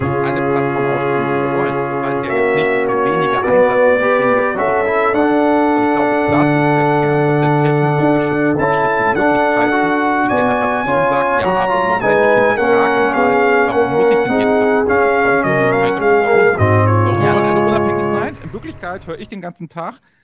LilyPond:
<<
  \new Staff \with { instrumentName = "trumpet" } { \time 4/4 \tempo 4 = 105 gis'1 | e''4 cis''4 d''2 | e''4 fis''2.~ | fis''2. a''4 |
fis''2 gis''2 | ais''4 gis''4 fis''4 f''4 | fis''2 f''4 dis''8 f''16 fis''16 | f''4 dis''8 cis''2~ cis''8 | }
  \new Staff \with { instrumentName = "horn" } { \time 4/4 f'1 | fis'2. b'4 | a'1~ | a'1~ |
a'2 d''4 cis''4~ | cis''4 b'4 ais'4 gis'4 | ais'4 gis'2 ais'4 | gis'4 fis'8 f'2~ f'8 | }
  \new Staff \with { instrumentName = "trombone" } { \time 4/4 cis'1~ | cis'2 b4 g'4 | fis'8 e'8 d'2.~ | d'2. e'4 |
d'4 fis'2 f'4 | fis'8 f'8 dis'4 cis'2~ | cis'4 dis'4 cis'2~ | cis'8 ais8 c'4 gis2 | }
  \new Staff \with { instrumentName = "tuba" } { \time 4/4 cis1 | ais2 b2 | cis'4 d'2 d4~ | d2 d'4 cis'4 |
d'2 b4 cis'4 | fis4 gis4 ais4 b4 | ais4 c'4 cis'4 fis4 | gis4 gis,4 cis2 | }
>>